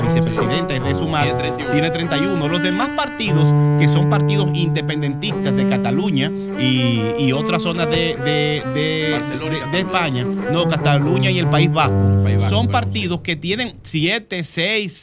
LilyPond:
\new Staff \with { instrumentName = "double bass" } { \time 4/4 \tempo 4 = 147 e4 fis4 fis,4 b,4 | b4 cis'4 d'2 | d1~ | d4 g2. |
d'8 c'8 ais4 a4 ais4 | b4 c'4 d'4 dis'4 | fis4 g8 b8 e8 d8 c4 | d4 g,2. | }